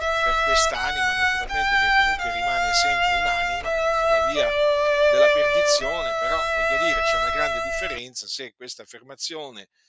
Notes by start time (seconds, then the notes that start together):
0.00 E5
0.73 F#5
1.48 G5
2.18 F5
3.64 E5
4.35 D5
5.80 E5